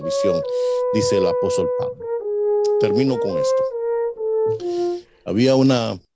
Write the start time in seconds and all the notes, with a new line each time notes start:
0.00 C#5
0.42 B4
1.99 A#4
2.20 G#4
3.07 A#4
3.28 C5
3.71 A#4
4.16 A4
4.59 F4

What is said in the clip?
visión, dice el apóstol Pablo. Termino con esto. Había una